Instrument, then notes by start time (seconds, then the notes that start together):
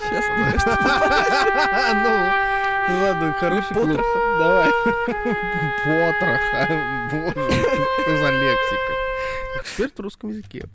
oboe
0.00 G#4
0.56 G4
3.96 A#4
5.09 G#4
7.35 C5